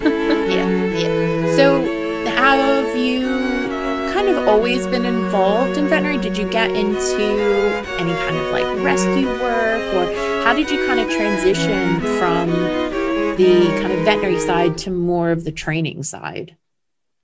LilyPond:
<<
  \new Staff \with { instrumentName = "violin" } { \time 4/4 \tempo 4 = 130 a'2 b'2 | cis''2. fis''4 | e''4 dis''4 cis''2~ | cis''2. dis''4 |
f''4 fis''8 f''8 dis''4 cis''4 | dis''2 e''4 fis''4 | gis''4 fis''4 e''4 dis''4 | cis''4 dis''8 cis''8 b'4 ais'4 | }
  \new Staff \with { instrumentName = "violin" } { \time 4/4 e'4 fis'8 a'4. gis'4 | a'2. fis'4~ | fis'1~ | fis'2 ais'4 b'4~ |
b'4 cis''4. b'8 ais'4 | b'4 dis''4 cis''4 b'4~ | b'4. ais'8 gis'4 fis'8 f'8 | g'8 gis'8 ais'4. gis'4 g'8 | }
  \new Staff \with { instrumentName = "viola" } { \time 4/4 cis'2 e'2~ | e'2. cis'4~ | cis'4 b4 ais2~ | ais2 fis'2 |
gis'4 fis'2.~ | fis'4 gis'2 fis'4 | e'8 dis'8 cis'4 b8 cis'8 dis'4 | e'4 dis'2. | }
  \new Staff \with { instrumentName = "cello" } { \time 4/4 a8 gis8 fis4 e2 | a2. ais4~ | ais4 b4 fis2~ | fis2. b4 |
ais8 gis8 ais4 b4 fis4 | b4 c'4 cis'4 dis'4 | e'4 e8 fis8 gis8 ais8 b4 | ais8 gis8 g4 gis4 dis4 | }
>>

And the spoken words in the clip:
yeah yeah so have you kind of always been involved in veterinary? Did you get into any kind of like rescue work or how did you kind of transition from the kind of veterinary side to more of the training side?